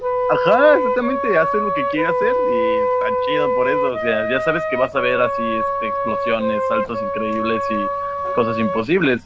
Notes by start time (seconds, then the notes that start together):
0.00 B4
0.99 C#5
1.95 B4
3.92 D#5
4.91 C#5
6.38 C5
6.91 C#5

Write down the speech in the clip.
ajá, exactamente, hace lo que quiere hacer y está chido por eso. O sea, ya sabes que vas a ver así este, explosiones, saltos increíbles y cosas imposibles.